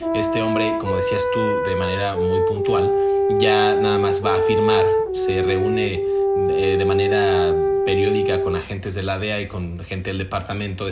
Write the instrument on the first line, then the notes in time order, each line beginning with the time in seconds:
horn
0.00 E4
0.84 B4
2.14 A4
2.55 G4
4.21 A4
5.06 F#4
5.93 G4